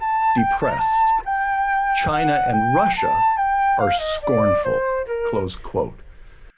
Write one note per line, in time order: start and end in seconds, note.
0.00 0.37 A5
0.37 0.58 G5
0.61 0.70 A5
0.70 0.79 A#5
0.79 1.21 A5
1.25 2.09 G5
2.09 2.52 F#5
2.52 2.94 G5
2.96 3.37 A5
3.37 3.79 G5
3.79 3.98 F5
3.98 4.20 D#5
4.22 4.63 D5
4.63 5.06 C5
5.06 5.49 A#4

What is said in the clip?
depressed. China and Russia are scornful. Close quote.